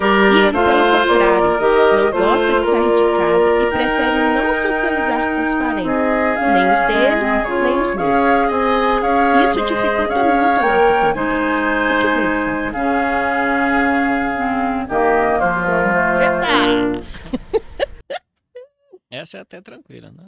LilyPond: <<
  \new Staff \with { instrumentName = "flute" } { \time 4/4 \tempo 4 = 113 d''4 f''4 d''4 dis''4 | c''4 d''2 g''4~ | g''2. dis''4 | f''4 dis''4 cis''4 f''4 |
gis''4 f''4 dis''4 f''4 | g''4 gis''2. | f''1 | dis''4 c''8 ais'8 c''4 ais'4 | }
  \new Staff \with { instrumentName = "oboe" } { \time 4/4 ais'4 c''4. ais'4. | c''4 ais'2.~ | ais'2. gis'4~ | gis'2. cis''4 |
dis''4 cis''4 c''4 cis''4~ | cis''4 c''2. | gis'1 | g'4 f'2. | }
  \new Staff \with { instrumentName = "clarinet" } { \time 4/4 g'4 f'2 g'4 | f'2. dis'4~ | dis'1 | cis'4. c'8 f'4 gis'4~ |
gis'1 | ais'4 dis'2. | cis'2. c'4 | ais4. a16 g16 a4 d'4 | }
  \new Staff \with { instrumentName = "bassoon" } { \time 4/4 g4 a4 ais4 dis4 | a4 ais2 dis'4~ | dis'2. c'4 | cis'4 gis4 cis4 cis'4 |
c'4 cis'4 gis4 cis'4 | ais4 gis2. | cis1 | dis4 f2 ais,4 | }
>>